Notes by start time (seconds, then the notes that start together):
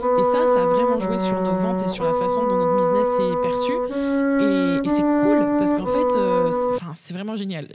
0.00 B3
0.99 F#3
1.97 B3
3.88 C#4
4.84 D4
5.83 B3